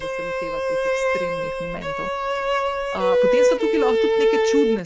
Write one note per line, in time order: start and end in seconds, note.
0.00 1.79 C5
1.81 2.99 C#5
2.99 3.58 B4
3.58 4.78 A4